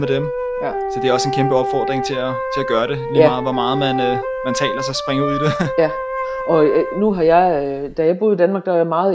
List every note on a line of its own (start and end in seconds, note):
0.00 0.70 B4
0.70 2.10 G4
2.10 2.81 C5
2.83 3.36 A#4
3.36 3.52 A4
3.52 4.21 G4
4.21 4.92 C5
4.93 5.63 D5
5.64 7.06 C5